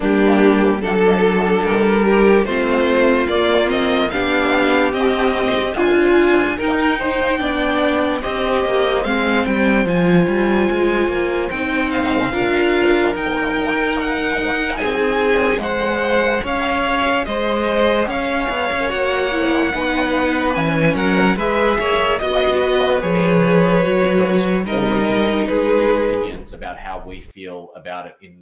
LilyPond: <<
  \new Staff \with { instrumentName = "violin" } { \time 4/4 \tempo 4 = 73 g'4 a'4 ais'4 c''4 | d''8 dis''8 f''4 dis''4 gis''4 | g''2 dis''4 f''8 g''8 | gis''2 g''8 f''4. |
g''4 fis''4 gis''4 fis''4 | f''4 dis''4 f''4 fis''4~ | fis''4 gis''8 fis''8 e''4 dis''4 | cis''2 dis''4 b'4 | }
  \new Staff \with { instrumentName = "violin" } { \time 4/4 d'4 a'4. g'8 f'4~ | f'4 g'2 f'4 | ais'8 c''8 d''4 c''2~ | c''2. ais'4~ |
ais'2 gis'4 c''4 | cis''4 c''4 cis''2 | b'4. ais'8 b'8 cis''8 dis''8 b'8~ | b'2 ais'4 gis'4 | }
  \new Staff \with { instrumentName = "viola" } { \time 4/4 ais4 d'2 c'4 | ais8 c'8 d'4 c'4 f'4 | dis'4 d'4 g'4 c'4 | f'2 dis'4 f'4 |
dis'2. gis'4~ | gis'2. fis'8 e'8 | dis'4 cis'4 gis'4 fis'4 | gis'4 fis'4 dis'2 | }
  \new Staff \with { instrumentName = "cello" } { \time 4/4 g4 fis4 g4 a4 | ais4 b4 c'4 d'4 | dis'4 b4 c'8 ais8 gis8 g8 | f8 g8 gis8 ais8 c'4 d'4 |
dis'2 c'4 gis4 | cis'4 gis4 cis'8 b16 cis'16 ais4 | b4 e8 fis8 gis8 ais8 b4 | f4 fis4 g4 gis4 | }
>>